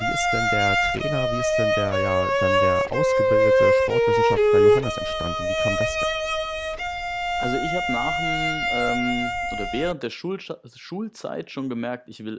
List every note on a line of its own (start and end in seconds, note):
0.00 0.97 F5
0.99 1.91 D#5
1.91 2.88 C#5
2.93 3.88 C5
3.88 4.36 A#4
4.36 4.83 G#4
4.83 6.76 D#5
6.78 9.92 F5